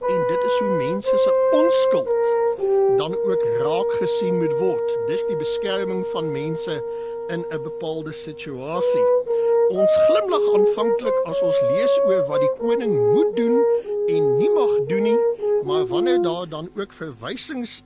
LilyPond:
\new Staff \with { instrumentName = "horn" } { \time 4/4 \tempo 4 = 117 b'2 c''2 | ais'4 g'4 ais'2~ | ais'1~ | ais'1~ |
ais'4 b'4 ais'4 dis''4 | gis'4 ais'8 c''8 cis''2 | c''8 ais'8 gis'4 ais'4 gis'4~ | gis'4 ais'4 gis'8 fis'8 f'4 | }